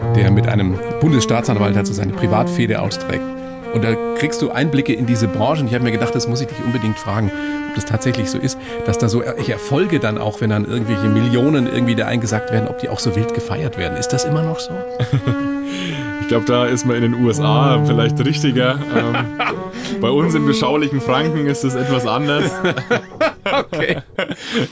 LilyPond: \new Staff \with { instrumentName = "double bass" } { \time 4/4 \tempo 4 = 83 ais,4 ais8 a8 g4 f4 | c'4 ais2 c'4 | ais4 dis'4 d'4 c'4 | ais4 gis2 cis'4 |
c'4 b4 ais4 b4~ | b4 cis'4 d'2 | d2 d'4 fis8 g8 | a4 ais4 b4 fis4 | }